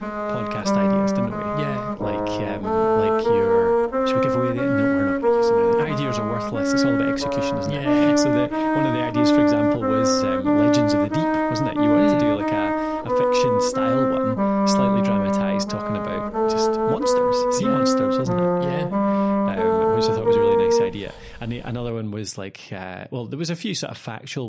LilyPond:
\new Staff \with { instrumentName = "bassoon" } { \time 4/4 \tempo 4 = 92 gis4 g4 gis4 gis,4 | a4 ais4 c'4 cis'4 | ais4 gis4 cis'4 cis4 | d'4 dis'4 d'4 c'4 |
d'4 dis'4 d'4 dis'4 | b4 c'4 g2 | gis4 a4 b4 c'4 | f4 g4 a4 ais4 | }